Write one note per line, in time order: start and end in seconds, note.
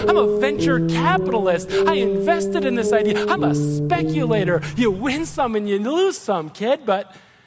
0.00 0.56 G#3
0.57 1.12 E3
1.12 1.68 F#3
1.70 2.80 G3
2.80 3.36 G#3
3.36 3.92 D3
3.93 4.49 D#3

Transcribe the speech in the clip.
I'm a venture capitalist. I invested in this idea. I'm a speculator. You win some and you lose some, kid, but